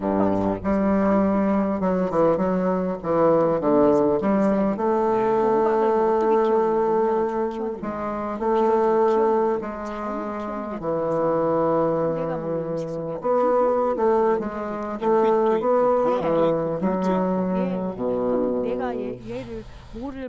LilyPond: \new Staff \with { instrumentName = "bassoon" } { \time 4/4 \tempo 4 = 100 g,4 g2 fis8 e8 | fis4 e4 d4 g4 | a1~ | a4 gis4 a2 |
gis2 e2~ | e2 b4~ b16 a8. | gis4 a4 b4 e4 | fis2 b,2 | }